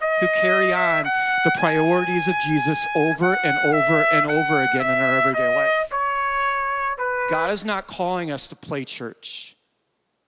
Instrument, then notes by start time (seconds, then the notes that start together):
trumpet
0.00 D#5
0.75 E5
1.04 F#5
1.57 G#5
3.21 F#5
3.72 E5
4.28 F#5
4.79 E5
5.33 D#5
5.91 C#5
6.97 B4